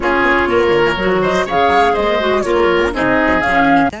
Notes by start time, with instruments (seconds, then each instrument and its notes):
0.00 bassoon C#4, clarinet F4, oboe G#4, flute C#5
0.48 bassoon A#3, oboe A#4
0.96 bassoon F#3, clarinet F#4
1.21 oboe C5, flute D#5
1.45 bassoon C#3, clarinet G#4, oboe C#5, flute F5
1.93 bassoon G#3, oboe C5, flute D#5
2.19 clarinet F#4
2.41 bassoon A#3, clarinet F4, oboe A#4, flute C#5
2.93 bassoon C4, clarinet D#4, oboe G#4, flute D#5
3.41 clarinet C#4, bassoon C#4, flute F5